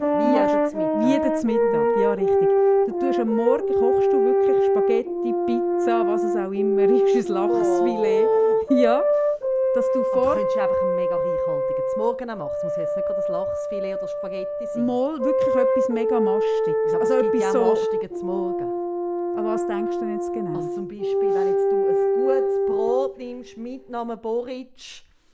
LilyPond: \new Staff \with { instrumentName = "horn" } { \time 4/4 \tempo 4 = 83 d'4 dis'4 ais'4 g'4 | f'8 ais'8 g'2 f'4~ | f'4 g'4 f'4 a'4 | d''4 c''2.~ |
c''4 d''2.~ | d''4 c''4 a'2~ | a'4 f'2.~ | f'4 g'2. | }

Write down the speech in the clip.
Wie der Mittag. Wie der Mittag, ja richtig. Du tust am Morgen kochst du wirklich Spaghetti, Pizza, was es auch immer ist, ein Lachsfilet. Oh. Ja, dass du Aber vor... du könntest einfach einen mega reichhaltigen zum Morgen auch machen. Es muss jetzt nicht gerade das Lachsfilet oder Spaghetti sein. Mal wirklich etwas mega Mastiges. Aber Also es gibt etwas ja so. auch Mastigen zum Morgen. An was denkst du denn jetzt genau? Also zum Beispiel, wenn jetzt du ein gutes Brot nimmst mit einem Boric,